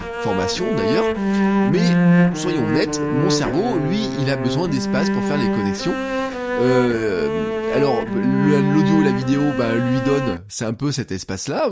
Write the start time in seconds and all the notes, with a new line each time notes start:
0.00 A#3
0.58 A3
1.15 G3
1.74 F3
2.31 D#3
2.86 D3
3.50 C3
4.65 G3
5.78 C4
6.32 B3
6.92 A3
8.06 G3
9.21 C4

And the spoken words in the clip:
formations d'ailleurs. Mais soyons honnêtes, mon cerveau, lui, il a besoin d'espace pour faire les connexions. Euh, alors l'audio et la vidéo bah, lui donne c'est un peu cet espace là